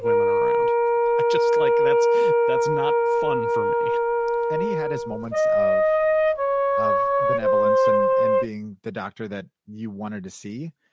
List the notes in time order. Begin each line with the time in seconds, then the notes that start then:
0.00 A#4
5.31 D#5
6.35 C#5
7.41 C5